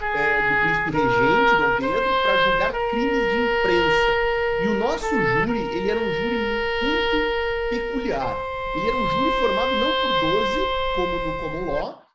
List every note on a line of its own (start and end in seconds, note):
0.00 0.91 G#4
0.93 1.81 A#4
1.81 2.72 C5
2.72 5.00 A#4
5.01 5.46 A4
5.47 8.19 A#4
8.20 11.83 C5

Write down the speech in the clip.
é, do príncipe regente Dom Pedro para julgar crimes de imprensa. E o nosso júri, ele era um júri muito peculiar. Ele era um júri formado não por 12, como no common law,